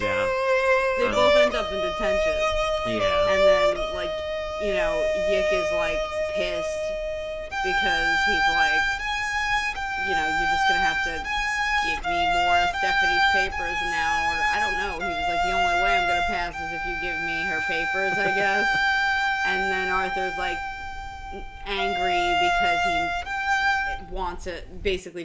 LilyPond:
\new Staff \with { instrumentName = "violin" } { \time 4/4 \tempo 4 = 80 c''4. d''8 dis''2 | d''4 dis''2.~ | dis''2 g''2 | gis''4 g''2 gis''4 |
f''4 g''4 gis''2 | f''2 g''2~ | g''1~ | g''4 f''2 g''4 | }